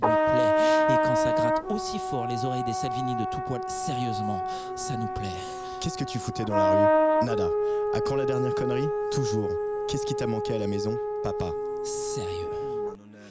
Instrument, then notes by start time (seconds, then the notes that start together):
trombone
0.03 D#4
1.63 F#4
6.49 D#4
7.26 G#4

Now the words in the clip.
lui plaît. Et quand ça gratte aussi fort les oreilles des Salvini de tout poil, sérieusement, ça nous plaît. Qu'est-ce que tu foutais dans la rue? Nada. À quand la dernière connerie? Toujours. Qu'est-ce qui t'a manqué à la maison? Papa. Sérieux.